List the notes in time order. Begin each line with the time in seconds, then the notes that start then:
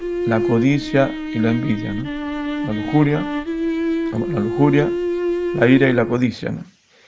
0.00 F4
0.67 D#4
2.04 D4
2.70 D#4
3.11 D4
3.45 E4
4.14 F4